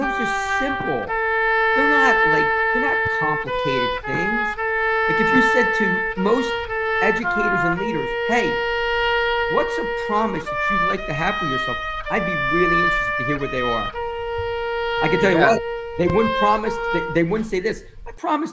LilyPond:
\new Staff \with { instrumentName = "oboe" } { \time 4/4 \tempo 4 = 112 g'2 a'2~ | a'2~ a'8 b'4 gis'8~ | gis'8 a'2. ais'8~ | ais'8 a'4 f'4 ais'4.~ |
ais'2.~ ais'8 d''8~ | d''8 dis''2 d''4.~ | d''4 dis''4 ais'2~ | ais'2 c''4 ais'4 | }